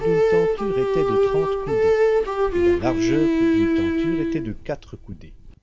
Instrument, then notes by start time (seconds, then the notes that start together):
viola
0.00 A4
0.57 G4
1.67 A4
2.25 G4
2.52 F4
2.81 E4